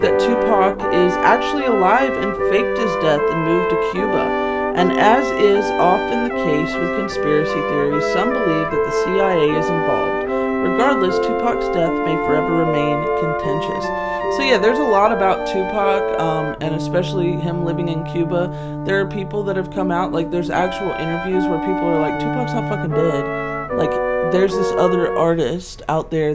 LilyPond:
<<
  \new Staff \with { instrumentName = "trumpet" } { \time 4/4 \tempo 4 = 76 g'4 d''4 e''4 d''4 | c''4 d''4 e''4 g''4 | e''4 d''4 e''8 d''8 c''4 | d''4 e''4 f''2~ |
f''4 ais''8 a''8 ais''8 a''8 g''4~ | g''4 fis''2.~ | fis''2 g''4 fis''4~ | fis''4 e''4 d''4 cis''4 | }
  \new Staff \with { instrumentName = "horn" } { \time 4/4 d'4 g'4. c''8 b'4 | a'4 g'2.~ | g'8 c''8 b'2 a'4 | g'2 f'8 g'8 a'4 |
d''1 | cis''4 a'2.~ | a'1~ | a'2 fis'2 | }
  \new Staff \with { instrumentName = "trombone" } { \time 4/4 b4 d'4 c'8 g'4 f'8 | e'4 d'4 c'4 d'4 | c'8 g'4 f'8 e'2 | d'4 c'2 f'4~ |
f'2. e'8 d'8 | e'4 d'2.~ | d'2 e'4 d'4~ | d'4 cis'4 b4 ais4 | }
  \new Staff \with { instrumentName = "tuba" } { \time 4/4 g4 b4 c'4 g4 | a4 b4 c'4 b4 | c'4 g4 gis4 a4 | b4 c'4 a4 d'8 c'8 |
ais8 a8 g8 fis8 g8 a8 ais4 | a4 d2.~ | d4 d'4 cis'4 d'4 | d4 a4 b4 fis4 | }
>>